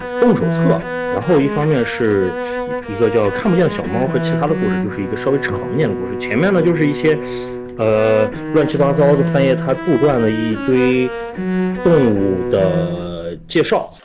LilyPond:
\new Staff \with { instrumentName = "cello" } { \time 4/4 \tempo 4 = 148 b4 e4 b4 ais8 gis8 | ais4 b2 ais4 | b8 ais8 gis8 fis8 e4 fis4 | b,1~ |
b,2.~ b,8 b8~ | b8 dis4 e2~ e8 | e'4 dis'4 cis'8 b8 ais4 | fis4 b4 b,4 e4 | }